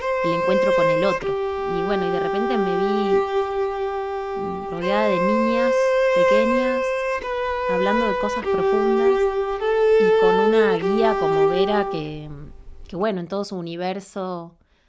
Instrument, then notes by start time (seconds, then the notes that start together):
violin
0.00 C5
1.21 G4
4.81 C5
7.22 B4
8.43 G4
9.59 A4
10.81 G4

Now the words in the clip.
el encuentro con el otro. Y bueno, y de repente me vi rodeada de niñas pequeñas, hablando de cosas profundas y con una guía como Vera que, que bueno, en todo su universo